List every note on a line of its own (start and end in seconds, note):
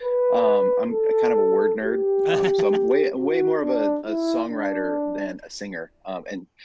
0.00 0.89 B4
0.89 1.78 A4
1.81 3.15 G4
3.15 3.59 F#4
3.59 4.04 D4
4.04 4.48 E4
4.48 5.38 D4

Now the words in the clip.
Um, I'm kind of a word nerd, um, so I'm way way more of a, a songwriter than a singer. Um, and